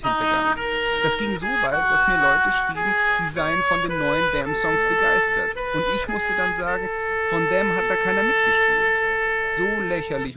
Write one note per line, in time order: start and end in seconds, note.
0.03 0.56 D#4
0.56 1.39 A#4
1.41 1.69 G#4
1.70 2.74 F#4
2.74 3.30 G#4
3.35 3.89 C#5
3.89 4.44 B4
4.45 5.55 A4
5.55 6.07 B4
6.07 6.62 G#4
6.66 10.27 A4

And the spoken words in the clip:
hintergangen. Das ging so weit, dass mir Leute schrieben, sie seien von den neuen Dem-Songs begeistert. Und ich musste dann sagen, von Dem hat da keiner mitgespielt. So lächerlich